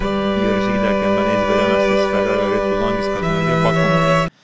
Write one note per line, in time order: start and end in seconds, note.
0.00 3.21 G3
0.00 4.28 G4
0.00 3.73 B4
0.00 3.21 D5
3.21 4.28 E3
3.21 4.28 E5
3.74 4.28 C#5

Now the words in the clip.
Bir yarışa giderken ben ezbere Mercedes, Ferrari ve Red Bull hangisi kazanır diye bakmamalıyım.